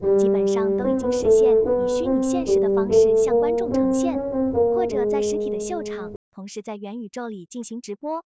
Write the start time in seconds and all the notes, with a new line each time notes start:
0.01 G3
0.83 C4
1.02 B3
1.23 A3
1.65 B3
2.05 C4
2.47 G3
2.89 A3
3.28 A#3
3.71 C4
4.12 C#4
4.32 C4
4.53 A#3
4.89 G#3